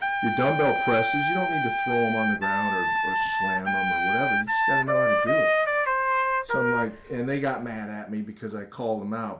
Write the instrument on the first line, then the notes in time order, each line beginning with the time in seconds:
trumpet
0.00 G5
2.41 A5
3.64 G5
4.46 A5
4.87 D5
5.26 D#5
5.66 D5
5.86 C5
6.49 A#4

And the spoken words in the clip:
your dumbbell presses. You don't need to throw them on the ground or, or slam them or whatever. You just got to know how to do it. So I'm like, and they got mad at me because I called them out.